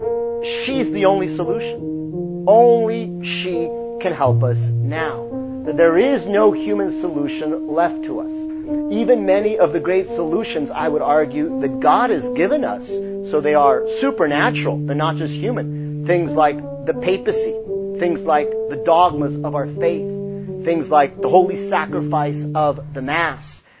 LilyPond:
\new Staff \with { instrumentName = "tuba" } { \time 4/4 \tempo 4 = 85 ais4 dis4 ais8 dis8 f4~ | f4 ais4 ais,4 ais8 c'8 | d'8 ais8 dis'2.~ | dis'16 d'4 a4 ais4 b8.~ |
b16 c'4 b4 g4 a8.~ | a16 d2~ d8. d'8 cis'8 | b8 a8 g4 a4 d4 | g4 fis4 g4 d4 | }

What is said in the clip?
she's the only solution. Only she can help us now. That there is no human solution left to us. Even many of the great solutions, I would argue, that God has given us, so they are supernatural. They're not just human. Things like the papacy, things like the dogmas of our faith, things like the holy sacrifice of the Mass.